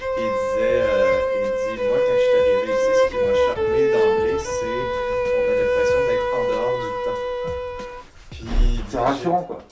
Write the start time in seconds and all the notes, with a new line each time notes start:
0.00 C5
1.77 B4
2.66 C5
3.12 B4
3.55 A4
4.45 B4